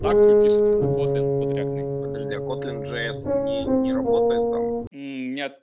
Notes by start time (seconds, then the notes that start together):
0.03 G#3
0.81 C#3
3.25 C#4
3.66 C4
4.04 A#3